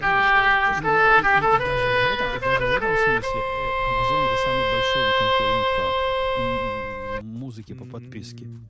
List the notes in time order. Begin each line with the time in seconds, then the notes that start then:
0.01 G4
0.83 A4
1.22 G4
1.41 A4
1.59 B4
2.41 C5
2.59 B4
2.80 A4
3.22 C5